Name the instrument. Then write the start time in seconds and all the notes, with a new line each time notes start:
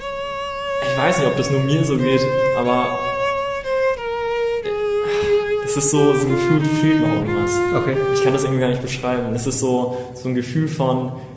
violin
0.00 C#5
1.98 C5
2.64 C#5
3.63 C5
3.96 A#4
4.62 G#4
5.93 G4
6.28 F4
6.59 D#4
7.26 F4
7.93 G4